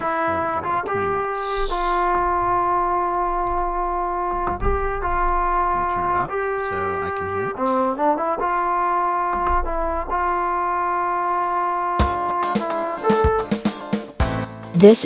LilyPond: \new Staff \with { instrumentName = "trombone" } { \time 4/4 \tempo 4 = 143 e'4. f'8 g'2 | f'1~ | f'2. g'4 | f'2. g'4~ |
g'2 c'4 d'8 e'8 | f'2. e'4 | f'1~ | f'2 e'4 a'4 | }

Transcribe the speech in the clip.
There we go. 20 minutes. Let me turn it up so I can hear it. This